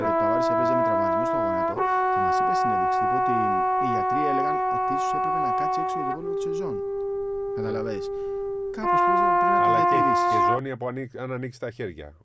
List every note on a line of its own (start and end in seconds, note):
0.00 1.76 E4
1.78 6.18 F#4
6.18 8.82 G4
8.82 10.58 F4